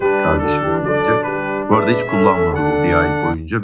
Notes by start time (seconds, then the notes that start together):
0.00 G3 D4 G4 B4
0.39 D3 F#4 A4
0.62 E3 G4
0.83 F#3 A4 D5
1.23 G3 G4 B4
1.68 G#3 B4 E5
2.06 A3 C#4 A4
2.53 D3 D4 F#5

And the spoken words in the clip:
Kardeşim kullanacak. Bu arada hiç kullanmadı bu bir ay boyunca.